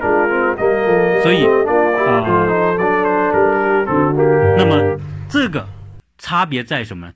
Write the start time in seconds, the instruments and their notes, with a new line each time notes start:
0.00 tuba G#3, trombone D4, horn F4, trumpet A#4
0.29 trombone C4
0.57 tuba G3, trombone A#3, horn A#4, trumpet D#5
0.85 tuba F3, horn A4
1.12 tuba G3, horn G4
1.40 tuba A3, trombone C4
1.64 tuba A#3, trombone D4, horn F4, trumpet D5
1.96 trombone E4, horn G4
2.22 tuba F3, trombone F4, horn A4, trumpet C5
2.47 trombone D#4
2.77 tuba F#3, trombone D4, trumpet D5
3.04 trumpet C5
3.32 tuba G3, trumpet A#4
3.61 horn G4
3.85 tuba D3, trombone C4, horn F#4, trumpet A4
4.15 trombone A#3, trumpet G4
4.40 tuba G2, horn D4